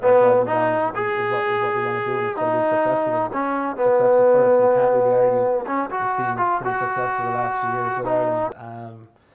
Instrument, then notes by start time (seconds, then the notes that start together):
trombone
0.02 B3
0.46 D#4
0.95 G#4
2.36 D#4
3.32 C#4
3.76 B3
5.66 C#4
5.90 F#4
6.37 F4
6.64 F#4
8.04 D#4